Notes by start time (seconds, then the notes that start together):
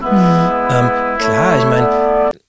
0.00 G#3 B3 E4 B4
1.18 A3 C#5
1.76 B3 D5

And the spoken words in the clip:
Mhm. Ähm, klar, ich meine,